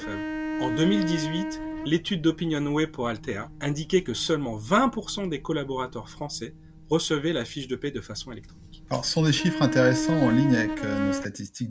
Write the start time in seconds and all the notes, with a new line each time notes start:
0.00 D#4
1.85 D#3
9.37 D#4
10.77 C#4